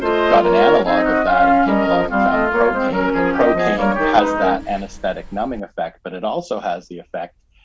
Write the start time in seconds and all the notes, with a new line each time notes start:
0.00 A3 F4 C5 D#5
0.42 A#3 A#4 C#5
0.84 C4 D#4 G#4 D#5
1.04 F#4
1.23 C#4 F4 F5
1.65 G3 A#4 D#5
1.88 F3
2.06 G3 C4 F4 F5
2.29 A3 D#5
2.52 A#3 C#5
2.71 G#3 C4 C5
2.90 F#3 C#4 A#4
3.13 F3 G#4
3.34 D#3 G4 D#5
3.53 F3 B3 G#4
3.74 G3 A#3 A#4 C#5
3.94 D#3 D#4 G4
4.15 G#3 D#4 B4
4.37 C#4 A#4